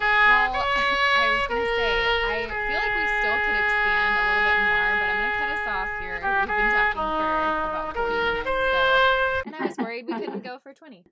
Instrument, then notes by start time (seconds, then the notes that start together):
oboe
0.00 G#4
0.53 C#5
1.49 A#4
2.48 G#4
6.21 G4
6.47 G#4
6.95 D#4
7.94 A#4
8.45 C5